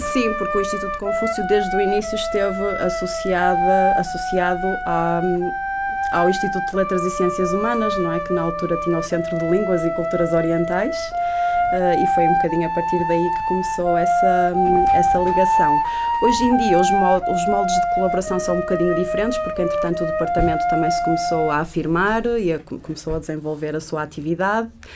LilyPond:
\new Staff \with { instrumentName = "flute" } { \time 4/4 \tempo 4 = 89 d''4. e''8 fis''4 e''4~ | e''4 g''4 fis''2 | g''2 d''2~ | d''4. e''2~ e''8~ |
e''8 f''4 g''4 a''4.~ | a''8 f''4 g''4 a''4 ais''8~ | ais''8 g''4 f''4. dis''4~ | dis''4 d''8 dis''8 f''2 | }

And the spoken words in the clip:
Sim, porque o Instituto Confúcio desde o início esteve associada, associado a, ao Instituto de Letras e Ciências Humanas, não é? Que na altura tinha o Centro de Línguas e Culturas Orientais. Uh, e foi um bocadinho a partir daí que começou essa, essa ligação. Hoje em dia, os, moldes, os moldes de colaboração são um bocadinho diferentes, porque entretanto o departamento também se começou a afirmar e a, começou a desenvolver a sua atividade,